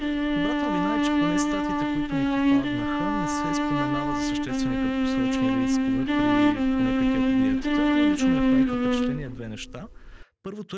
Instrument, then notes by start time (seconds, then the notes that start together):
viola
0.00 D4
2.10 C#4
2.63 D4
4.47 C4
6.07 D4
6.55 C4
7.64 D4
8.18 C4
8.67 B3